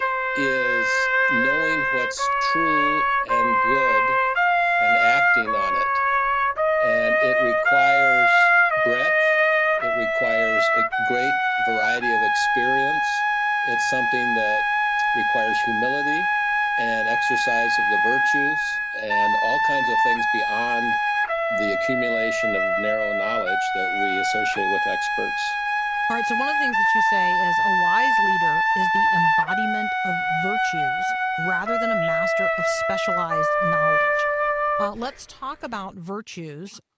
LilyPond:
\new Staff \with { instrumentName = "trumpet" } { \time 4/4 \tempo 4 = 55 c''2 cis''4 c''4 | f''4 cis''4 dis''4 f''4 | dis''4 e''4 fis''4 gis''4~ | gis''1~ |
gis''4. a''4 gis''4 e''8~ | e''4. fis''4 gis''4.~ | gis''8 a''2~ a''8 fis''4~ | fis''4 e''4. d''4. | }